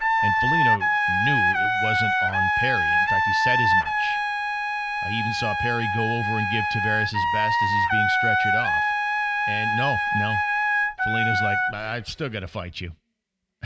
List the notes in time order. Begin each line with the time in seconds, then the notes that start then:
0.00 A5
0.79 G#5
1.54 F#5
2.32 G#5
3.07 A5
3.85 G#5
7.13 A#5
7.89 F#5
8.64 G#5
10.97 F#5